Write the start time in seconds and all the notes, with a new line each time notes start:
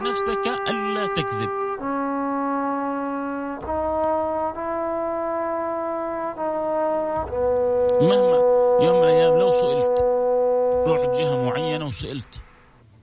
0.00 G4
1.79 C#4
3.66 D#4
4.54 E4
6.36 D#4
7.28 B3